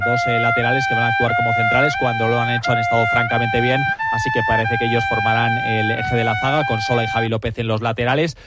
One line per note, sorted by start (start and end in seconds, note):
0.00 0.62 F5
0.62 1.28 G5
1.28 1.93 F5
1.93 2.59 G5
2.63 3.28 F5
3.28 3.95 G5
3.98 4.64 A5
4.64 5.96 G5
5.96 6.60 F#5
6.60 7.27 G5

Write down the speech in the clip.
dos eh, laterales que van a actuar como centrales. Cuando lo han hecho han estado francamente bien, así que parece que ellos formarán el eje de la zaga con Sola y Javi López en los laterales.